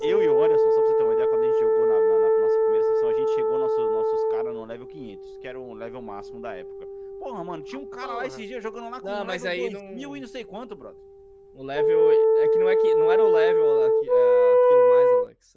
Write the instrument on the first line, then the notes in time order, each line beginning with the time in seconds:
horn
0.00 A4
4.66 G4
11.74 A4
14.06 B4